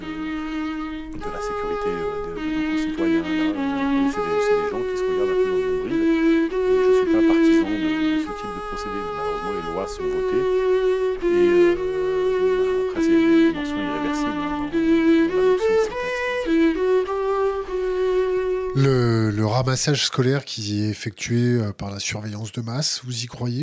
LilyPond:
\new Staff \with { instrumentName = "viola" } { \time 4/4 \tempo 4 = 102 dis'2 gis'2 | dis'4 e'8 dis'8 cis'4 gis'4 | fis'2 e'4 fis'4 | e'4 dis'4 gis'2~ |
gis'4 fis'2 f'4 | fis'2 e'4 d'4~ | d'4 e'4 fis'8 a'8 b'4 | e'8 fis'8 g'4 fis'2 | }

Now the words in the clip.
Euh, de la sécurité de, nos concitoyens. Là, vous voyez, c'est des, des, gens qui se regardent un peu dans le nombril. Et je ne suis pas partisan de, ce type de procédé, mais malheureusement, les lois sont votées. Et euh, bah, après, il y, a une dimension irréversible hein, dans, l'adoption de ces textes. Le, ramassage scolaire qui est effectué euh, par la surveillance de masse, vous y croyez?